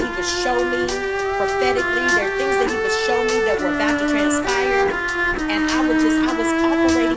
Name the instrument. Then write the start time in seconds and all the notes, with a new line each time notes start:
cello
0.00 F4
0.88 G4
1.77 F4
2.21 G4
2.68 A4
3.57 D4
4.43 G4
4.91 F4
5.37 D#4
6.26 E4